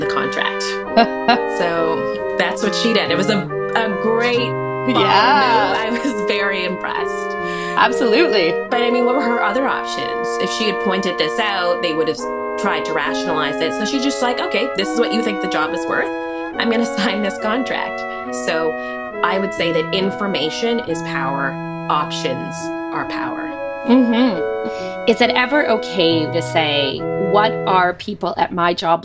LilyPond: <<
  \new Staff \with { instrumentName = "trumpet" } { \time 4/4 \tempo 4 = 69 d''4 dis''2 d''8 dis''16 f''16 | d''4 c''2. | d''4 dis''4 f''4 d''4~ | d''2 c''4 gis''4 |
e''4 fis''4 gis''4 fis''4 | e''4 dis''4 e''4 fis''4 | gis''1 | fis''2. e''4 | }
  \new Staff \with { instrumentName = "horn" } { \time 4/4 b'4 g'4 c''2 | b'4 g'2 gis'4~ | gis'4 ais'4 c''4 ais'4~ | ais'2 gis'4 dis''4 |
cis''4 b'2 cis''4~ | cis''4 b'2.~ | b'2. cis''4~ | cis''4 b'4. a'8 gis'4 | }
  \new Staff \with { instrumentName = "trombone" } { \time 4/4 g'4 dis'8 d'8 c'8 dis'8 gis'4 | g'8 f'8 dis'2. | f'4 ais4 f'2~ | f'2 dis'4 gis'4~ |
gis'4 fis'4 e'4 cis'4 | fis'2 e'4. dis'8 | e'1~ | e'2 dis'4 b4 | }
  \new Staff \with { instrumentName = "tuba" } { \time 4/4 g4 c'8 ais8 gis8 g8 f8 d8 | g4 c4 c'8 ais8 gis4 | g8 f8 g4 a4 ais4~ | ais2 b4 c'4 |
cis'4 dis'4 e'4 ais4~ | ais4 b4 gis8 e8 b4 | e2 e'8 dis'8 cis'8 b8 | a8 fis8 b4 b,4 e4 | }
>>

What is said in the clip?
the contract. so that's what she did. It was a, a great yeah. move. I was very impressed. Absolutely. But I mean, what were her other options? If she had pointed this out, they would have tried to rationalize it. So she just like, okay, this is what you think the job is worth. I'm going to sign this contract. So I would say that information is power, options are power. Mm-hmm. Is it ever okay to say, what are people at my job